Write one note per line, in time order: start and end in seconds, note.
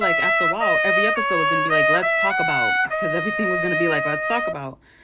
0.00 0.56 E5
0.60 1.15 D#5
1.15 1.69 C#5
1.69 1.98 D#5
2.01 2.29 E5
2.29 2.86 F#5
2.90 4.54 D#5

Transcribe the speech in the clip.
like after a while, every episode was going to be like, let's talk about, because everything was going to be like, let's talk about.